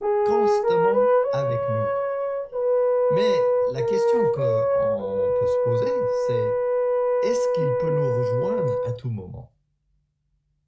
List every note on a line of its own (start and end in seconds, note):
0.01 0.63 G#4
0.63 0.93 A#4
0.93 1.23 B4
1.23 2.48 C#5
2.52 3.76 B4
3.76 4.36 A#4
4.36 4.99 C#5
4.99 9.03 B4